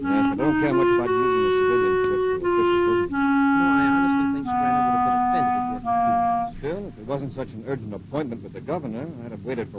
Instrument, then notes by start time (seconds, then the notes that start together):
clarinet
0.00 C#4
0.35 D#4
0.69 F4
1.03 F#4
2.40 F4
3.08 C#4
4.43 B3
5.82 A#3